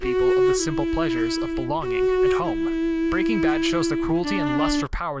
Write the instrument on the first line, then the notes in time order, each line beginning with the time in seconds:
viola
0.02 F#4
0.58 E4
1.82 F#4
2.43 E4
4.23 D4